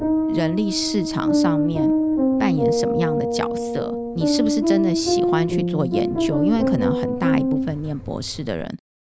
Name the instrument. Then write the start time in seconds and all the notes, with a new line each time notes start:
tuba
0.00 D#4
1.27 D4
1.74 D#4
2.16 C4
2.57 A#3
4.20 D4
4.61 E4
5.06 F4
5.50 F3
5.91 F4
6.15 E4
6.32 D4
6.59 C4
6.78 B3
7.21 C4